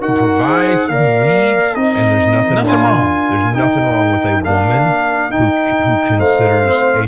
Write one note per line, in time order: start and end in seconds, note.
0.00 0.88 D#4
0.00 0.44 F#4
0.00 0.45 A#4
0.00 0.87 F#5
0.45 0.89 G#4
0.45 0.89 C5
0.87 1.75 A#3
0.87 1.75 A#4
0.87 1.78 D5
0.87 1.74 F5
1.74 2.61 C4
1.74 2.63 D#4
1.74 6.18 A#4
1.74 2.63 D#5
2.61 3.49 D4
2.61 3.54 G#5
2.67 3.53 F4
3.53 4.41 D#4
3.53 4.42 D#4
3.53 4.42 G5
4.44 5.29 A#3
4.44 5.31 D4
4.44 5.31 F5
5.29 6.17 D#4
5.29 6.62 D#4
5.29 6.19 G5
6.18 7.06 A3
6.18 7.06 C5
6.18 7.06 F5
6.62 7.06 C4